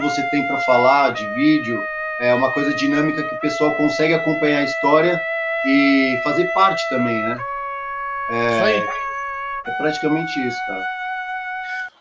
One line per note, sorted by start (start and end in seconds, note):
0.00 1.13 F5
1.14 3.40 D#5
3.40 7.36 E5
7.37 9.64 C#5
9.64 11.89 F#5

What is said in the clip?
você tem para falar de vídeo, é uma coisa dinâmica que o pessoal consegue acompanhar a história e fazer parte também, né? É, é praticamente isso, cara.